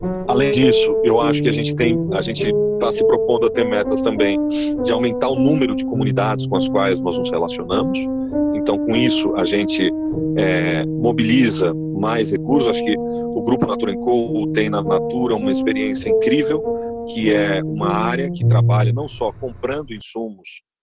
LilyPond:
\new Staff \with { instrumentName = "tuba" } { \time 4/4 \tempo 4 = 101 fis8 gis8 a4 d4 e8 fis8 | gis4 a4 b8 c'8 d'4 | b4 c'4 c4 c'4 | b4 c'4 d'4 dis'4~ |
dis'4 dis2.~ | dis4 ais2. | dis4 ais4 c'4 a4 | ais4 dis4 f4 ais,4 | }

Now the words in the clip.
Além disso, eu acho que a gente tem, a gente está se propondo a ter metas também de aumentar o número de comunidades com as quais nós nos relacionamos. Então, com isso, a gente é, mobiliza mais recursos. Acho que o Grupo Natura Co tem na Natura uma experiência incrível, que é uma área que trabalha não só comprando insumos